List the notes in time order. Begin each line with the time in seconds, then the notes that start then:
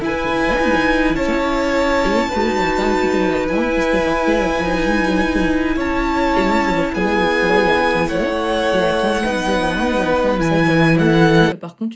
0.00 E4 B4 G#5
0.59 D#4
1.14 C#4 C#5 A5
2.29 F#4 B4
2.35 D#4
3.47 E4 G#5
4.63 D#4
5.75 C#4 C#5 A5
6.92 B3 G#4 G#5
8.07 A3 C#5 F#5
9.22 B3 D#4 B4
10.37 E3 E4 G#5
10.98 A4 F#5